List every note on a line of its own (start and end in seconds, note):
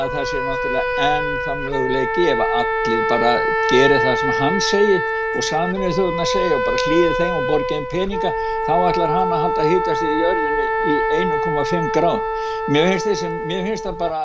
0.00 1.70 B4
1.70 5.74 A4
5.75 8.06 B4
8.11 14.12 A4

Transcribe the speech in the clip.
að það sé náttúrulega enn það mögulegi ef allir bara gerir það sem hann segi og saminuð þjóðuna segja og bara hlýði þeim og borgið um peninga, þá ætlar hann að halda hýtast í jörðinu í 1,5 gráð. Mér finnst, það bara